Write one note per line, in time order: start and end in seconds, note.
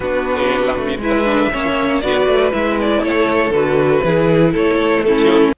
0.00 0.73 B3
0.00 1.02 D4
0.00 1.01 F#4
0.00 1.01 B4
0.76 0.97 A3
0.97 1.48 G#3
0.97 1.25 E4
0.97 1.52 B4
0.97 2.01 E5
1.25 1.50 D4
1.52 2.03 A#3
1.52 2.02 C#4
1.52 2.02 C#5
2.01 2.26 B3
2.01 2.51 F#4
2.01 3.02 B4
2.01 2.51 D5
2.26 2.52 A3
2.51 3.01 G#3
2.51 3.51 E4
2.51 2.78 E5
2.80 3.03 D5
3.01 3.50 A3
3.01 4.03 A4
3.01 3.52 C#5
3.50 4.01 D3
3.50 4.04 F#4
3.50 4.53 B4
4.03 4.54 E3
4.03 5.05 E4
4.03 4.53 G#4
4.53 5.53 A3
4.53 5.03 A4
4.53 5.03 C#5
5.03 5.53 C#4
5.03 5.53 E4
5.03 5.53 A4